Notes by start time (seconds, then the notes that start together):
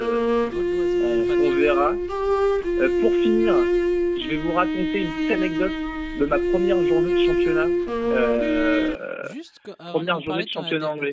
0.00 A#3
0.51 F4
2.09 G4
2.64 F4
4.20 D#4
6.32 F4
7.87 A#3
8.41 D#4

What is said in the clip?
euh, Un vol d'oiseau, on, verra. Euh, pour finir, je vais vous raconter une petite anecdote de ma première journée de championnat. Ah. Euh, Juste que, première de nous parler journée de ton championnat anglais.